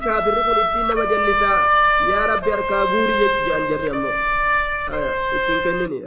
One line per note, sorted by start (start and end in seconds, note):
0.00 0.95 E5
0.95 2.41 D5
2.41 3.89 C5
3.92 4.90 D5
4.91 5.88 C5